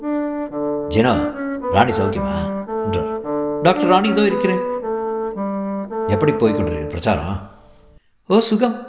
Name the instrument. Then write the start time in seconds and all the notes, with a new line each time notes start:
bassoon
0.00 D4
0.49 D3
1.10 D4
1.32 C#4
1.60 B3
1.86 A3
2.14 G3
2.66 A3
3.22 D3
3.73 D4
4.02 C#4
4.27 B3
4.81 A3
5.34 G3
5.89 A3
6.41 D3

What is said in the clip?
ஜினா ராணி சௌக்கியமா? என்றார். டாக்டர் ராணி இதோ இருக்கிறேன். எப்படி போய்கொண்டிருக்கு பிரச்சாரம்? ஓ சுகம்.